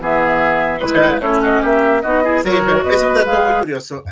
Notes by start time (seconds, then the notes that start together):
0.00 E3 B3 G#4 E5
0.79 G#3 E4 B4
1.20 A3 C#4 E4 C#5
1.41 F#4 D#5
1.61 A#3 G4 E5
2.01 B3 D#4 F#4 D#5
2.23 E4 G#4
2.43 F#3 F#4 A#4 C#5
2.83 B3 B4 D#5
3.25 G#3 G#4 F5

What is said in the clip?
o sea, raro también. Sí, pero es un dato muy curioso.